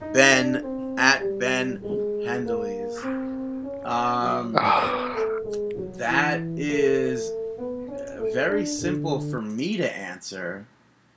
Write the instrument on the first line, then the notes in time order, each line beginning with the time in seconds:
tuba
0.00 D#4
0.33 D4
0.62 C4
1.18 G3
1.83 G#3
2.45 A#3
3.02 C4
3.63 C#4
4.21 F#3
4.84 B3
5.14 A3
5.44 G#3
5.77 F#3
6.06 E3
6.68 A3
7.58 B3
7.87 C#4
8.18 A3
8.48 D4
8.80 D3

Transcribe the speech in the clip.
Ben at Ben Hendley's. Um, that is very simple for me to answer.